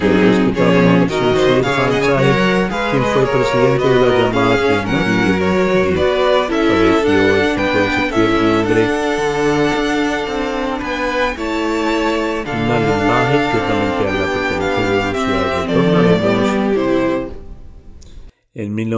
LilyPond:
<<
  \new Staff \with { instrumentName = "violin" } { \time 4/4 \tempo 4 = 111 gis'4 cis''4 dis''4 f''8 fis''16 gis''16 | fis''4 f''8 dis''8 cis''4 dis''4 | f''4 fis''4 cis''4 d''4 | e''4 fis''4 g''4 e''4 |
fis''1 | gis''4 a''2 f''4~ | f''2 g''4 f''4 | e''4 d''2 c''4 | }
  \new Staff \with { instrumentName = "violin" } { \time 4/4 dis'4 gis'4 ais'8 c''8 cis''8 dis''16 cis''16~ | cis''4 b'4 ais'4 b'8 ais'8 | gis'4 ais'2 b'4 | a'2 b'4 a'4~ |
a'1 | b'4 cis''2 a'4~ | a'2 g'2~ | g'4 a'4 g'2 | }
  \new Staff \with { instrumentName = "viola" } { \time 4/4 c'4 cis'4 fis'4 gis'4 | ais'4 gis'4. fis'4. | cis'2 fis'2 | e'4 d'2 e'4 |
d'1~ | d'4 e'2 d'4~ | d'1 | c'4. b16 a16 b4 e'4 | }
  \new Staff \with { instrumentName = "cello" } { \time 4/4 fis4 f4 dis4 cis4 | fis4 gis4 ais4 b4 | cis'4 fis2 b4 | cis'4 d'4 b4 cis'4 |
d'4 d4 d'4 c'4 | b4 a2 d4 | d'4 c'4 b2 | c'4 f4 g4 c4 | }
>>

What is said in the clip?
del respetado Muhammad Shemshir Khan Sahib, quien fue presidente de la Yamad de Nadi en Fiji. Falleció el 5 de septiembre. Inna lillahi, ciertamente a él la pertenecemos y a él retornaremos. En